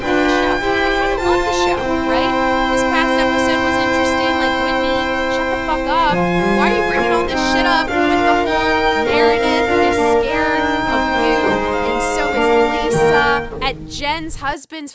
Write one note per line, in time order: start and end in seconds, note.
0.00 0.60 D4
0.00 0.60 F4
0.00 0.59 B4
0.00 1.17 G5
0.60 1.18 E4
0.60 1.18 G4
0.60 8.18 C5
1.17 1.77 F4
1.17 1.78 F4
1.17 1.76 A5
1.77 6.10 C4
1.77 6.09 E4
1.77 6.07 G5
6.09 6.39 F3
6.09 7.28 F4
6.09 7.27 G#5
6.39 6.67 G3
6.67 6.97 G#3
6.98 7.28 A#3
7.28 7.87 C4
7.28 7.88 D#4
7.28 7.87 G5
7.87 8.48 D4
7.87 8.46 F4
7.87 8.45 F5
8.18 10.85 A#4
8.45 9.05 D#4
8.45 9.07 D#4
8.45 9.05 G5
9.05 9.38 A#3
9.05 9.37 D4
9.05 10.23 F5
9.38 9.67 C4
9.38 9.67 D#4
9.67 9.96 D4
9.67 9.94 F4
9.94 10.26 A#3
9.94 10.24 D4
10.25 12.32 D#4
10.25 10.54 D#4
10.25 11.72 G5
10.54 10.84 D4
10.84 11.14 C4
10.84 12.34 C5
11.14 11.44 A#3
11.47 12.34 G#3
11.72 12.90 F5
12.32 12.93 A#3
12.32 12.91 D4
12.32 13.53 A#4
12.91 13.53 D#3
12.91 13.51 A#3
12.91 13.51 G5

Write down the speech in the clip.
like the show. I kind of love the show, right? This past episode was interesting. Like, Whitney, shut the fuck up Why are you bringing all this shit up with the whole Meredith is scared of you and so is Lisa at Jen's husband's